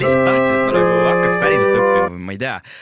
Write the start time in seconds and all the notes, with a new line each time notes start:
0.00 C4 G4 C5 E5
0.71 F3 G#4 D5
1.40 G3 G4 B4
1.76 F4